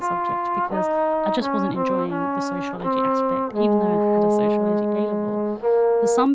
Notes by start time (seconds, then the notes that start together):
0.00 F4
0.71 D#4
1.40 C#4
1.74 C4
2.08 C#4
2.83 C4
3.51 G#3
5.59 A#3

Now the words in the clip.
subject because I just wasn't enjoying the sociology aspect, even though I had a sociology A level. For some